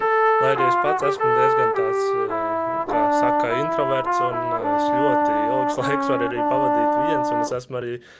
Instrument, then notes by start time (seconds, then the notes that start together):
trombone
0.00 A4
0.57 F4
0.86 F#4
1.01 G4
1.19 A4
1.74 G4
2.29 E4
2.91 D4
3.47 E4
4.05 F4
4.32 E4
4.62 D4
5.80 C#4
6.35 D4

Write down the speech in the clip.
Lai arī es pats esmu diezgan tāds, eh, kā saka, introverts, un eh, es ļoti ilgus laikus varu arī pavadīt viens, un es esmu arī